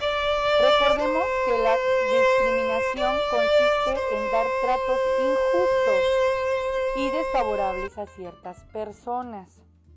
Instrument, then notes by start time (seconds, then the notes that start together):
violin
0.00 D5
0.99 C5
2.96 D5
3.95 C5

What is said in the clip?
Recordemos que la discriminación consiste en dar tratos injustos y desfavorables a ciertas personas.